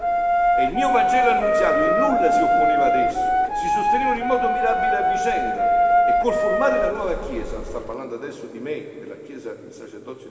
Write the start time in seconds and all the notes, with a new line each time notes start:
0.00 F5
0.71 F#5
1.40 D#5
2.08 F5
3.12 F#5
3.48 G#5
4.18 F#5
5.56 F5
6.25 D#5